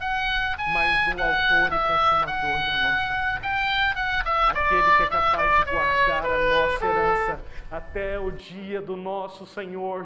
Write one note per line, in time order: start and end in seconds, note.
0.00 0.57 F#5
0.58 1.14 G#5
1.17 1.70 F#5
1.70 2.26 E5
2.26 3.39 F#5
3.42 3.95 G5
3.95 4.23 F#5
4.25 4.53 E5
4.54 5.10 D5
5.10 5.37 E5
5.37 5.65 D5
5.66 6.22 C#5
6.23 6.79 B4
6.80 7.37 A4